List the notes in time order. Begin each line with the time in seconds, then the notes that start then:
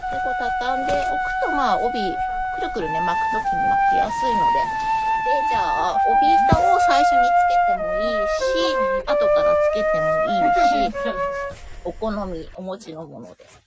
0.00 F#5
2.80 A5
3.43 G5
4.08 A#5
4.65 A5
5.92 G5
6.53 F5
7.76 D#5
8.39 C5
9.07 D5
9.69 D#5
10.26 F5
10.92 C#5